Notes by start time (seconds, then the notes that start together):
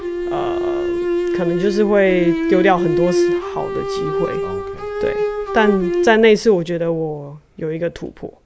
0.00 F4
2.06 E4
2.75 F4
3.41 G4
4.78 G#4
5.46 G4
5.80 F4